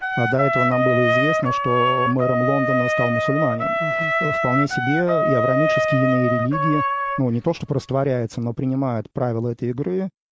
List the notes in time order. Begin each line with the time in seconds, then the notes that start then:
0.00 F#5
0.37 E5
0.71 D#5
1.44 C#5
2.19 D#5
3.59 E5
4.69 F#5
5.07 D#5
6.51 C#5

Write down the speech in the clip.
а до этого нам было известно, что мэром Лондона стал мусульманин. Угу. Вполне себе и аврамические иные религии, ну, не то что растворяются, но принимают правила этой игры,